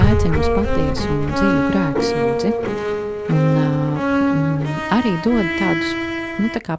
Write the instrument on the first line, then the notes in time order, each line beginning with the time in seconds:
double bass
0.01 G#3
0.34 A#3
0.64 C4
0.98 G#3
1.29 C#4
1.98 A#3
2.66 G#3
3.31 C4
3.95 C#4
4.64 D#4
5.28 E4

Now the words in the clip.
aicina uz patiesu un dziļu grēksūdzi. Un mm, arī dod tādus nu, tā